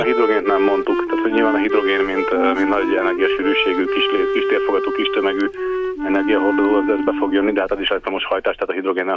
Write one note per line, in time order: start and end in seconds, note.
0.00 0.42 A4
0.42 0.85 G4
0.85 1.06 F4
1.06 1.28 E4
1.28 1.66 D4
1.66 2.09 G4
2.12 2.33 A4
2.33 2.53 C4
2.53 2.75 D4
2.77 2.97 E4
2.97 3.17 F4
3.17 3.38 G4
3.40 3.82 A4
3.83 5.53 G4
5.53 5.95 F#4
5.95 7.65 D4